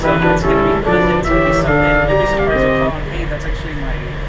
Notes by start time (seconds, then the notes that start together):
0.00 E3 E4 G4 B4
0.20 D4 F#4
0.41 G3 C#4 E4 A4
0.82 F3 D4 A4 D5
1.01 B4
1.23 E3 C#5 E5
1.29 G4
1.66 D3 A4 D5 F5
2.07 G3 G4 A#5
2.38 F5
2.49 C4 C5 D#5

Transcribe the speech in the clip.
So it's going to be a cousin, it's going to be something, you'll be surprised they'll call and, hey, that's actually my